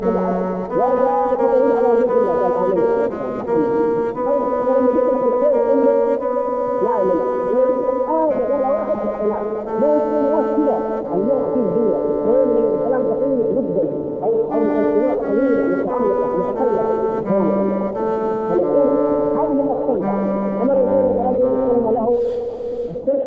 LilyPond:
\new Staff \with { instrumentName = "bassoon" } { \time 4/4 \tempo 4 = 87 fis4 b4 ais4 b4 | ais8 gis8 ais4 b2 | ais4 b2. | gis2 a2 |
d1~ | d4 d'4 cis'4 b4 | a4 g4 a4 d4~ | d4 g4 g,4 c4 | }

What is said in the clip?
سبعه ولذلك دليل على وجود الله. قال امنت الله طيب أنا لما جبت لك الخير كله لا امن هذا قال واحد لا ناس كذا الموت فيه هي من الكلام دقيق جدا. أو أو مقدمات قليله متعمقه متكلفه هنا فنقول هذه مقصودها كما يقول رجل قلنا له الشرك